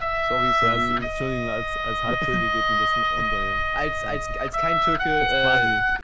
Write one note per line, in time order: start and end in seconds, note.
0.00 1.00 E5
1.01 4.51 D#5
4.52 4.98 E5
4.98 5.98 F#5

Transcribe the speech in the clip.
sorry, sorry. Ja, also, Entschuldigung, als, als Halbtürke geht mir das nicht runter. Ja. als, als, als kein Türke äh,